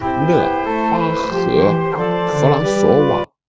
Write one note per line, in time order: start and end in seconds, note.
0.00 0.32 C4
0.00 1.28 E4
0.00 0.65 G4
0.00 1.97 C5
0.32 0.64 B3
0.65 1.29 A3
0.65 0.97 A4
0.97 1.30 B4
1.29 1.61 F3
1.29 1.96 G4
1.29 2.60 C5
1.61 1.93 E3
1.96 2.29 F3
1.96 2.61 A4
1.96 3.24 D5
2.32 2.61 D3
2.61 3.24 G3
2.61 2.93 G4
2.61 3.24 B4
2.93 3.24 F4